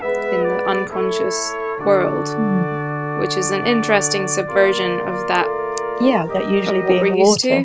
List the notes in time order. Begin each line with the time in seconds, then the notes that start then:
0.00 G#3 B3 B4 E5
0.43 D5
0.90 A3 E4 A4 C#5
1.78 D3 F#4 D5
4.47 A#3 F4 A#4
5.35 A3
6.27 G3 G4 D#5